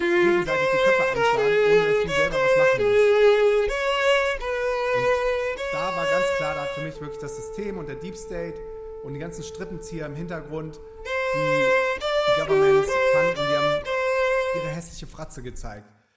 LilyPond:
\new Staff \with { instrumentName = "violin" } { \time 4/4 \tempo 4 = 130 f'4 c''4. ais'8 gis'4~ | gis'8 cis''8 c''4 gis'2 | cis''4. b'2~ b'8 | cis''2. a'4~ |
a'1~ | a'1 | c''2 d''4 g'4 | c''4 d''4 c''2 | }